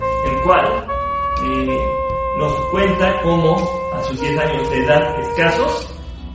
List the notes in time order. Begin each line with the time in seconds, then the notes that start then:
0.00 C5
0.86 C#5
1.65 C5
4.16 A#4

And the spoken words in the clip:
el cual eh, nos cuenta cómo a sus 10 años de edad escasos